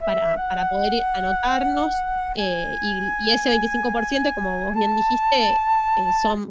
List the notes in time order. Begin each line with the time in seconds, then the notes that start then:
0.00 E5
0.36 F#5
2.36 G#5
4.73 A5